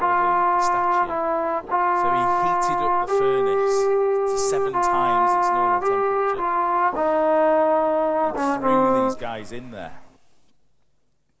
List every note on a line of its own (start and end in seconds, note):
0.00 1.08 F4
1.08 1.63 E4
1.70 3.07 F4
3.07 4.73 G4
4.73 5.81 F4
5.81 6.37 G4
6.37 6.92 F4
6.95 8.34 D#4
8.35 8.60 C#4
8.60 9.16 C4